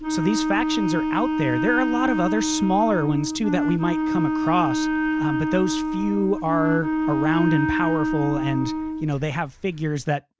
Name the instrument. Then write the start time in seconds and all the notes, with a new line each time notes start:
clarinet
0.00 D#4
3.40 D4
3.77 D#4
6.43 D4
6.80 D#4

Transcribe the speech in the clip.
So these factions are out there. There are a lot of other smaller ones too that we might come across. Um, but those few are around and powerful and you know they have figures that